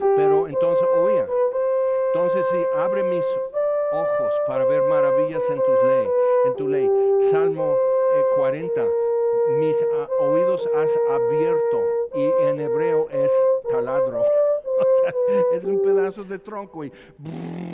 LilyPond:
\new Staff \with { instrumentName = "horn" } { \time 4/4 \tempo 4 = 119 g'4 c''4. b'8 c''4~ | c''2. d''4~ | d''4 c''4. b'8 c''4 | b'4 g'2 c''4~ |
c''4 ais'2. | c''4 ais'2. | c''4 ais'4 c''4 ais'8 c''8 | d''4 c''4 b'4 g'4 | }